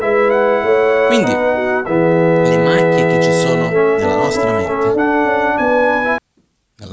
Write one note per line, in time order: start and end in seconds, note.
0.00 0.63 G#3
0.00 1.21 E4
0.00 0.63 B4
0.00 0.30 E5
0.30 1.85 F#5
0.63 1.24 A3
0.63 1.25 C#5
1.21 1.86 B3
1.21 1.83 D#4
1.21 1.54 B4
1.54 1.84 F#4
1.84 3.70 E3
1.84 3.73 B3
1.84 3.69 G#4
1.84 4.94 E5
3.70 4.01 A3
3.70 4.00 C#4
3.70 5.57 A4
4.00 4.33 B3
4.00 4.31 D4
4.33 4.64 C#4
4.33 4.64 E4
4.64 4.93 A3
4.64 4.97 C#4
4.93 5.24 D4
4.93 6.04 D4
4.93 5.57 F#5
5.24 5.55 C#4
5.57 6.18 B3
5.57 6.18 B4
5.57 6.18 G#5
6.04 6.18 E4